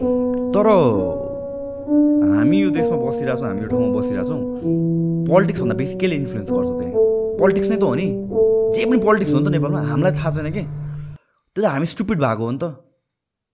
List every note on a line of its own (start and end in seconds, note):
0.00 0.92 B3
0.94 1.86 C#4
1.87 2.75 D4
2.75 3.68 A#3
3.69 4.61 B3
4.61 5.53 E3
5.56 6.48 F#3
6.48 6.92 B3
6.92 7.37 A3
7.37 8.30 G3
8.32 9.23 A3
9.23 10.15 D3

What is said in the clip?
तर हामी यो देशमा बसिरहेको छौँ हामी यो ठाउँमा बसिरहेको छौँ पोलिटिक्सभन्दा बेसी केले इन्फ्लुएन्स गर्छ त्यहाँ? पोलिटिक्स नै त हो नि। जे पनि पोलिटिक्स हो नि त नेपालमा हामीलाई थाहा छैन कि? त्यो त हामी स्टुपिड भएको हो नि त।